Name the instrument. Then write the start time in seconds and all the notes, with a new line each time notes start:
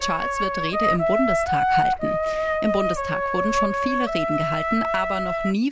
flute
0.00 C#5
0.72 D#5
0.98 E5
1.46 F#5
1.98 D#5
2.96 C#5
4.06 E5